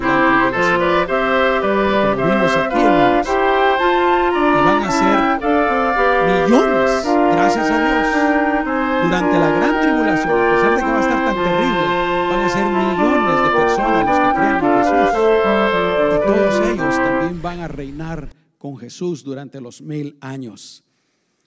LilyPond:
<<
  \new Staff \with { instrumentName = "flute" } { \time 4/4 \tempo 4 = 111 c''4. d''8 e''4 d''4 | e''4 f''4 g''4 a''4 | ais''4 a''8 g''8 f''2 | e''4 f''4 g''2 |
gis''2 g''2~ | g''4 a''2.~ | a''4 g''2 f''4 | e''4 d''2 c''4 | }
  \new Staff \with { instrumentName = "oboe" } { \time 4/4 g'4 a'8 b'8 c''4 b'4 | c''4 b'4 c''2 | d''4 e''4 d''2 | c''4 ais'2. |
c''4 ais'2 d''4 | c''1 | d''4. c''8 d''8 g'8 a'8 b'8 | c''2 b'4 g'4 | }
  \new Staff \with { instrumentName = "clarinet" } { \time 4/4 e'4 f'4 g'2~ | g'4 f'4 g'4 f'4~ | f'4 e'4 a'4 g'4~ | g'4 f'4 dis'2~ |
dis'4 f'4 dis'4 f'4 | e'4 f'2.~ | f'4. e'8 d'8 e'8 f'8 g'8 | a'2 g'8 f'8 e'4 | }
  \new Staff \with { instrumentName = "bassoon" } { \time 4/4 c'4 f4 c'4 g4 | c'4 d'4 e'4 f'4 | d'4 cis'4 d'8 c'8 b4 | c'4 d'4 dis'4 d'4 |
c'4 d'4 dis'4 ais4 | c'4 f2 f'8 e'8 | d'8 c'8 ais8 a8 b8 cis'8 d'4 | a8 g8 f8 d8 g4 c4 | }
>>